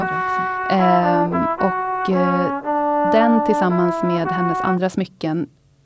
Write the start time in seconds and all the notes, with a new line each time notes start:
0.00 F#4
0.78 E4
1.02 D4
1.32 E4
1.58 F#4
2.13 C#4
2.63 D4
3.69 E4
4.25 F#4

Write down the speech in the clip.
Andra också. Ehm, och eh, den tillsammans med hennes andra smycken,